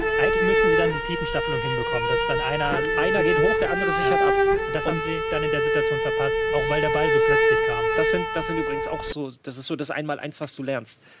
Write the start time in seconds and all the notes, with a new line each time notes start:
0.00 A4
0.90 A#4
2.74 A4
3.65 G4
4.56 A4